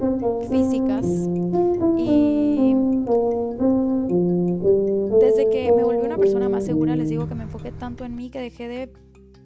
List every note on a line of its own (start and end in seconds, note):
0.00 0.22 C4
0.22 0.47 A#3
0.50 1.01 C4
1.01 1.52 F3
1.52 1.78 F4
1.80 2.05 E4
2.06 2.56 D4
2.56 3.06 C4
3.06 3.57 A#3
3.59 4.08 C4
4.08 4.60 F3
4.62 5.10 G3
5.10 5.61 A3
5.64 6.15 A#3
6.16 6.66 G3
6.66 7.17 D#3